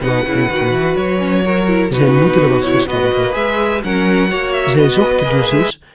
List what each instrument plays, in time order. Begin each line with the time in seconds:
0.00 cello B2, viola D#4, violin B4 F#5
0.25 cello C#3, viola E4
0.49 cello D#3, viola F#4
0.71 cello E3
0.96 cello F#3, violin C#5
1.18 viola C#4
1.45 viola F#4, violin A#4
1.67 viola E4
1.92 cello B2, viola D#4, violin F#4 B4
2.61 viola E4, violin C#5
2.87 cello B3, viola F#4, violin B4 D#5
3.12 cello A#3
3.32 cello G#3, viola G#4, violin E5
3.83 cello F#3, viola C#4, violin A#4 F#5
4.28 cello A#3, viola F#4, violin C#5
4.52 violin E5
4.76 cello B3, violin B4 D#5
5.25 cello A#3, viola G#4
5.49 cello G#3, violin E5